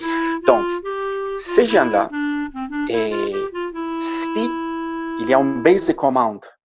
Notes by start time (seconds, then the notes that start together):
0.00 E4
0.41 F4
0.82 G4
1.45 F4
1.66 E4
2.09 D4
2.52 C4
2.69 D4
2.91 E4
3.09 F4
3.30 G4
3.51 F4
3.72 E4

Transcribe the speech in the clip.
Donc, ces gens-là, et si il y a une baisse de commande